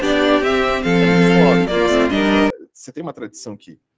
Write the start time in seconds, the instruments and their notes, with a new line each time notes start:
0.00 cello B3, viola D4, violin G4 D5
0.41 cello C4, viola C4, violin E5
0.82 cello F3, violin A4 F5
1.66 cello A#3, viola A#3, violin F4 D5
1.88 cello A3, viola C4
2.09 cello G3, viola D4, violin A#4 D#5